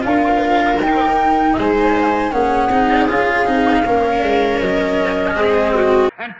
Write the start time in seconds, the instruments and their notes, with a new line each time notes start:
0.00 tuba D4, cello F4, flute F5
0.07 viola A#4
0.78 tuba D#4, flute G5
0.84 cello D#4
1.58 tuba G#3, viola C5, flute G#5
2.31 tuba A#3, cello C#4, viola G#4, flute F#5
2.69 tuba C4, cello D#4
3.08 tuba C#4, cello F4, flute F5
3.46 tuba C4, cello D#4
3.82 tuba A#3, cello C#4, viola A#4
4.22 tuba G#3
4.60 tuba F#3, flute D#5
5.35 tuba G#3, cello C4, viola G#4
5.74 viola F#4